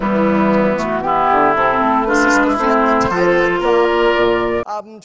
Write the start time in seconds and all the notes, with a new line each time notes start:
0.00 E3 G3 B3 E4
0.76 A3 F#4
1.02 B3 E4 G4
1.31 D3
1.55 C3 C4 A4
1.80 A3
2.04 D4 F4 B4
2.34 G#3
2.47 E4
2.58 A3 C4 C5
3.09 F3 F4 A4
3.59 A#3 A#4 D5
4.16 A#2